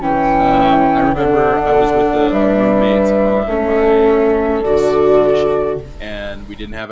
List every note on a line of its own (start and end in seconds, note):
0.00 1.15 E3
0.00 1.14 C#4
0.00 1.16 E4
0.00 1.14 G5
1.14 2.31 D3
1.14 3.45 D4
1.14 2.31 A4
1.14 2.29 F#5
2.31 3.46 G3
2.31 3.47 B4
2.31 4.62 E5
3.46 4.62 A3
3.46 4.64 C#4
3.46 5.78 A4
4.62 5.80 D3
4.62 5.80 F#4
4.62 5.77 D5